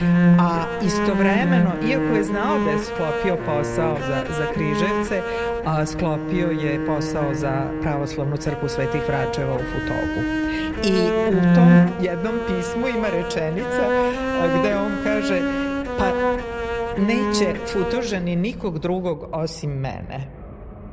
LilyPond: \new Staff \with { instrumentName = "cello" } { \time 4/4 \tempo 4 = 106 f4 ais8 gis8 g8 f8 dis4 | gis4 ais4 ais,4 c'8 ais8 | gis4 ais4 dis2~ | dis2. ais4~ |
ais4 dis'2 a4 | f4 ais2. | b4 c'4 cis'2 | b4 ais4 gis4 ais4 | }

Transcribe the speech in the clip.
a istovremeno, iako je znao da je sklopio posao za, za Križevce, a, sklopio je posao za pravoslavnu crkvu Svetih Vračeva u Futogu. I u tom jednom pismu ima rečenica a, gde on kaže pa neće Futožani nikog drugog osim mene.